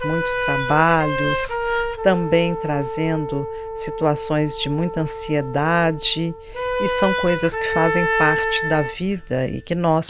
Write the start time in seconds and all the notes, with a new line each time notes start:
0.00 B4
0.99 C5
1.49 A#4
1.97 A4
6.54 B4
7.51 A4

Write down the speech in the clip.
muitos trabalhos, também trazendo situações de muita ansiedade, e são coisas que fazem parte da vida e que nós